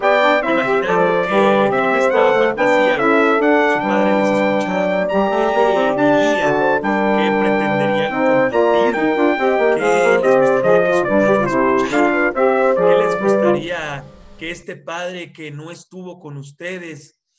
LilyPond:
<<
  \new Staff \with { instrumentName = "trumpet" } { \time 4/4 \tempo 4 = 141 g''4 e''4 d''2 | e''4 fis''4 g''4 e''4 | fis''4 g''2. | ais''2 a''2 |
g''1 | ais''4 g''2 f''4 | dis''8 d''8 dis''4 d''4 c''4 | f''4 e''4 d''2 | }
  \new Staff \with { instrumentName = "horn" } { \time 4/4 d''4 c''2 b'4 | c''2 b'4 a'4~ | a'4 b'2 d''4~ | d''2.~ d''8 c''8 |
ais'2 b'4 c''4 | d''4 ais'4 dis''4 c''4~ | c''2 b'4 g'4 | a'8 b'8 c''2 b'4 | }
  \new Staff \with { instrumentName = "saxophone" } { \time 4/4 g'8 d'8 e'8 g'8 a'4 g'4~ | g'4 a'4 d'4 e'4 | d'1 | g'2. fis'4 |
d'2. dis'4 | f'4 dis'8 f'8 g'4 gis'4 | g'4 gis'8 f'8 d'8 g'16 f'16 e'4 | f'4 g'4 gis'4 g'8 f'8 | }
  \new Staff \with { instrumentName = "bassoon" } { \time 4/4 b4 c'4 f4 g4 | c'4 b8 a8 b4 cis'4 | d'4 g2 fis4 | g8 a8 ais8 c'8 d'4 d4 |
g2. c'4 | ais4 dis'8 d'8 c'8 ais8 gis8 ais8 | c'4 f4 g4 c4 | d'4 c'4 f4 g4 | }
>>